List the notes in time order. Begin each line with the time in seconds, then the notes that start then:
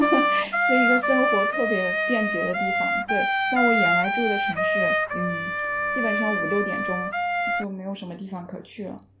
0.00 D5
0.52 F5
1.02 D5
1.52 D#5
2.53 F5
3.08 G5
3.55 F5
4.04 G5
4.55 D#5
5.09 D5
7.12 F5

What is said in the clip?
是一个生活特别便捷的地方。对，那我原来住的城市，嗯，基本上五六点钟就没有什么地方可去了，